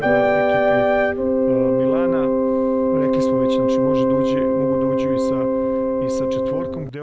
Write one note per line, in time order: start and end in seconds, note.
0.00 1.16 B3
0.00 6.89 G4
0.00 1.16 D5
0.00 1.15 G5
1.15 6.89 C4
1.15 6.89 C5
1.15 6.89 E5